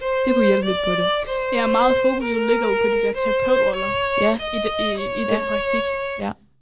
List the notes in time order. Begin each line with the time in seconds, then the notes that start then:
0.00 C5
0.62 D5
1.26 C5
2.20 A#4
3.14 C5
3.73 C#5
4.39 D#5
4.97 C#5